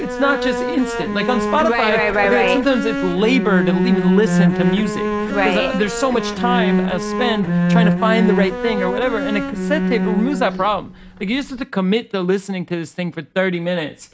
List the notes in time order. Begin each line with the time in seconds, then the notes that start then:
0.00 B3
0.78 A#3
1.05 G#3
1.61 A#3
2.15 B3
2.63 C#4
3.20 F#3
4.24 F3
4.50 F#3
4.79 G#3
5.29 C#4
5.57 C4
5.83 A#3
6.13 G#3
6.36 F#3
6.90 G#3
7.46 F3
7.97 F#3
8.48 B3
9.02 C#4
9.53 F#3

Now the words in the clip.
It's not just instant. Like on Spotify, Right, right, I right, like sometimes it's labor to even listen to music. uh, Right. there's so much time uh, spent trying to find the right thing or whatever. And a cassette tape removes that problem. Like you just have to commit to listening to this thing for 30 minutes.